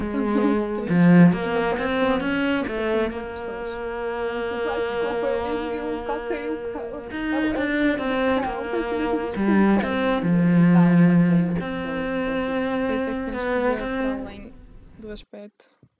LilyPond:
\new Staff \with { instrumentName = "cello" } { \time 4/4 \tempo 4 = 135 gis2 f4 ais4 | c'4 cis'4 a4 ais4~ | ais1~ | ais1 |
dis'4 d'4 c'4 ais4~ | ais4 g4 c'4 f4~ | f2 c'2~ | c'2 b4 c'4 | }